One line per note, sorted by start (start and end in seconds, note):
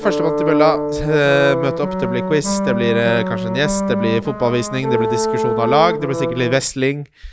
0.00 1.20 D3
1.24 1.81 E3
1.81 2.41 F#3
2.43 3.03 G3
3.03 3.62 F#3
3.62 4.22 G3
4.24 4.81 G#3
4.81 5.98 A3
5.98 6.58 E3